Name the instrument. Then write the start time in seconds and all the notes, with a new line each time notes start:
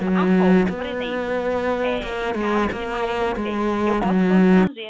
cello
0.00 F#3
0.69 B3
2.02 A#3
2.34 G#3
2.72 A#3
3.36 G#3
4.03 F#3